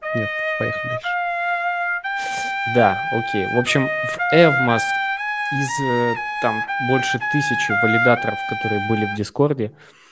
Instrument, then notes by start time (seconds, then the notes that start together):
trumpet
0.02 D#5
1.03 F5
2.03 G5
3.66 D#5
4.18 F5
4.68 G5
5.18 G#5
5.68 A#5
6.16 G#5
6.67 G5
7.20 G#5
7.69 F5
8.16 G5